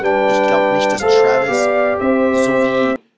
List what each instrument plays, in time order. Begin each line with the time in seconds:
0.00 tuba G3, trombone D4, horn B4, trumpet G5
0.99 tuba A3, trombone A4, horn C5, trumpet F5
1.47 tuba B3, trombone G4, horn D5
1.99 tuba C4, horn C5, trumpet E5